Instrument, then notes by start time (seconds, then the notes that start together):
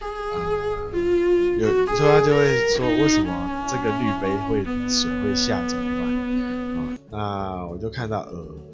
viola
0.01 G#4
0.93 F4
1.63 F#4
1.87 G#4
2.31 A#4
2.82 D#4
3.24 C#4
4.65 B3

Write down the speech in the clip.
呃，有你说他就会说，为什么这个滤杯会水会下这么慢？啊、那我就看到，呃，